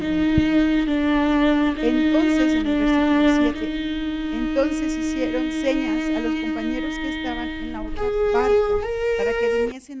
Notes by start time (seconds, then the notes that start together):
0.00 D#4
0.87 D4
1.76 D#4
2.65 D4
3.54 D#4
7.96 G#4
8.82 A#4